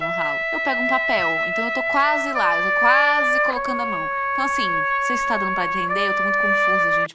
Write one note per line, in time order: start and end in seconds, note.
0.00 2.34 E5
2.34 3.51 D5
3.54 5.88 C#5
5.88 7.06 D5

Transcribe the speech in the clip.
no ralo. Eu pego um papel, então eu tô quase lá, eu tô quase colocando a mão. Então, assim, não sei se tá dando pra entender, eu tô muito confusa, gente,